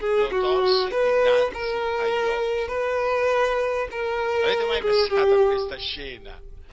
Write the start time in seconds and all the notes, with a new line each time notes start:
0.00 G#4
0.31 F#4
0.91 B4
1.54 A#4
2.68 B4
3.91 A#4
4.81 G#4
5.09 G4